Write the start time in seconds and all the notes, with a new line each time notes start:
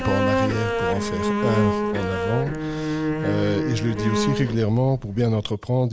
0.00 C4
0.51 A#3
0.96 G#3
1.97 A#3
2.48 D#3
3.95 G#3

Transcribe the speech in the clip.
pas en arrière pour en faire un en avant. Euh, et je le dis aussi régulièrement, pour bien entreprendre,